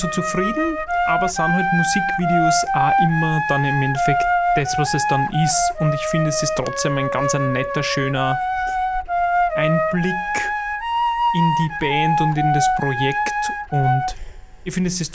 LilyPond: \new Staff \with { instrumentName = "flute" } { \time 4/4 \tempo 4 = 136 dis''2 f''4 g''4~ | g''4 f''4 g''4 gis''4~ | gis''4 f''4. fis''8 gis''4 | fis''8 f''8 dis''2 cis''4~ |
cis''2~ cis''8 fis''4.~ | fis''8 f''4 dis''4 gis''4.~ | gis''8 ais''2 gis''16 ais''16 gis''4 | fis''4 gis''2 fis''4 | }